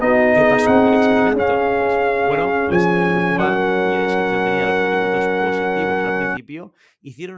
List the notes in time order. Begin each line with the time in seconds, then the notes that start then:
0.00 B3 D#4 F#4 D#5
0.34 G#4
0.66 C4 F#5
1.33 C#4 F5
2.70 F3 G#5
3.37 F#3 A#4 F#5